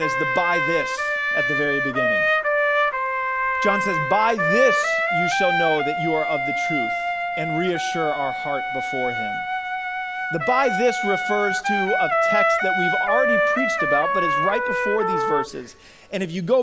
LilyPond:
\new Staff \with { instrumentName = "trumpet" } { \time 4/4 \tempo 4 = 124 c''2 d''2 | dis''4 d''4 c''2~ | c''4 d''4 e''8 f''8 g''4 | f''1 |
fis''1~ | fis''4. e''8 fis''2 | g''8 fis''8 e''4 fis''4 d''4 | e''8 d''8 cis''4 b'4 a'4 | }